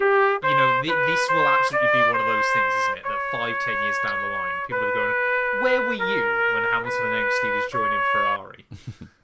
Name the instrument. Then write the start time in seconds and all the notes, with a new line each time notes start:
trumpet
0.00 G4
0.43 C5
0.87 B4
1.28 C5
1.72 D5
2.13 C5
3.03 C#5
4.70 B4
5.98 A#4
6.85 B4
7.72 C#5